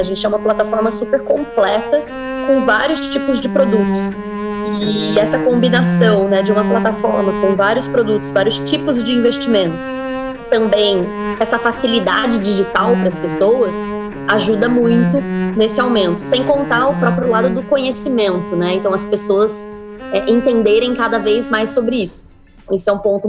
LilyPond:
\new Staff \with { instrumentName = "cello" } { \time 4/4 \tempo 4 = 87 gis2 ais4 c'4 | cis'4 g4 gis4 dis4 | f4 g4 gis4 cis4~ | cis4 cis'4 c'4 ais4 |
gis8 ais8 c'8 cis'8 ais8 fis8 dis8 gis8~ | gis8 cis8 dis8 f8 fis8 gis4 cis8 | dis8 f8 fis8 gis2~ gis8~ | gis4 c'4 cis'2 | }